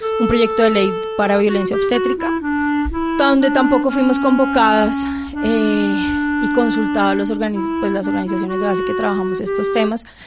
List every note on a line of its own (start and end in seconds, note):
0.00 1.45 A4
1.46 1.70 F#4
1.70 1.91 G4
1.91 2.15 F#4
2.17 2.40 E4
2.40 2.88 D4
2.89 3.37 E4
3.37 3.85 D4
3.85 5.30 C#4
5.32 7.50 D4
7.52 8.00 E4
8.00 8.24 D4
8.25 8.46 E4
8.46 9.42 F#4
9.42 9.90 G4